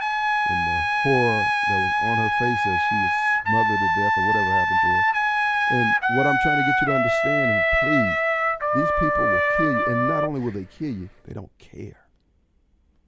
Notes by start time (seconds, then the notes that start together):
0.00 G#5
3.45 A5
5.13 G#5
6.02 F#5
6.87 E5
8.61 D5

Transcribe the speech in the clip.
and the horror that was on her face as she was smothered to death or whatever happened to her. And what I'm trying to get you to understand, and please, these people will kill you. And not only will they kill you, they don't care.